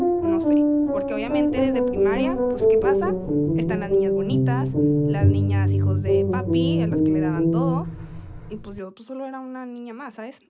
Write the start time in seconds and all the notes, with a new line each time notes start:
0.00 F4
0.22 E4
0.43 D4
0.86 C#4
1.29 D4
1.55 C4
1.73 B3
1.95 G3
2.15 C4
2.35 B3
2.59 A3
2.82 G3
3.05 F#3
3.26 D3
3.47 E3
3.67 F#3
3.88 G3
4.30 C3
4.73 D3
5.20 G2
6.06 G3
6.26 F#3
6.47 E3
6.90 D#3
7.35 E3